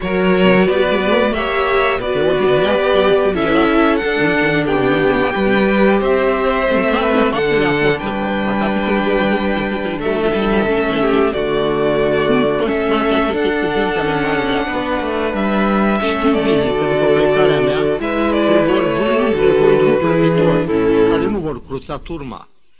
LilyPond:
<<
  \new Staff \with { instrumentName = "violin" } { \time 4/4 \tempo 4 = 90 cis''4 d''4 e''4 d''4~ | d''4 e''4 fis''4 g''4~ | g''4 e''2 fis''4 | g''2. e''4~ |
e''4 d''2 e''4 | fis''2. e''4~ | e''8 d''2~ d''8 e''8 d''8 | cis''4 b'2 a'4 | }
  \new Staff \with { instrumentName = "violin" } { \time 4/4 ais'4 b'4 cis''4 b'4~ | b'4 a'2 g'4 | b'4 c''4. b'8 a'4 | b'2. a'4~ |
a'8 g'8 fis'2 a'4~ | a'2 b'2 | a'2. b'4~ | b'8 a'4. gis'4 e'4 | }
  \new Staff \with { instrumentName = "viola" } { \time 4/4 fis'2 g'4 fis'4 | g'4 e'4 d'2 | g'2 c'4 d'4~ | d'1 |
cis'4 a2 cis'4 | d'1 | cis'4 fis'2 e'4~ | e'8 fis'16 g'16 fis'4 e'8 d'8 cis'4 | }
  \new Staff \with { instrumentName = "cello" } { \time 4/4 fis4 b4 ais4 b4~ | b4 cis'4 d'4 b4 | g4 c'4 a4 d4 | g2. a8 g8 |
a4 d2 a4 | d'4 cis'4 b8 a8 g4 | a4 d2 gis4 | a4 d4 e4 a,4 | }
>>